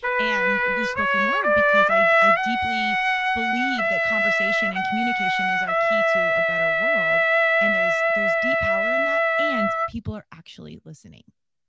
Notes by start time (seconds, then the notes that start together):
0.02 B4
0.95 C#5
1.43 D5
1.89 E5
2.36 F#5
3.78 E5
4.74 F#5
5.67 E5